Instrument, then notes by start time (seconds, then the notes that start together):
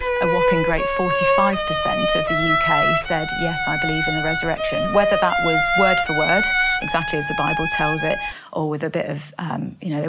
violin
0.00 B4
0.76 C#5
1.52 D#5
2.27 E5
3.04 F#5
4.57 D#5
5.29 F5
6.06 F#5
6.81 G#5